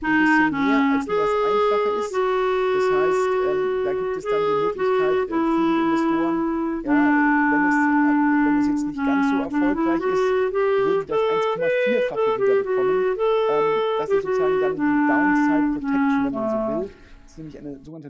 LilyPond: \new Staff \with { instrumentName = "clarinet" } { \time 4/4 \tempo 4 = 114 dis'4 cis'4 gis'2 | fis'1 | gis'4 fis'4 e'2~ | e'4 d'2.~ |
d'4 cis'4 d'8 e'8 fis'4 | g'4 a'4 b'4 a'8 g'8 | fis'4 a'4.~ a'16 g'16 fis'4 | d'2 cis'4 a4 | }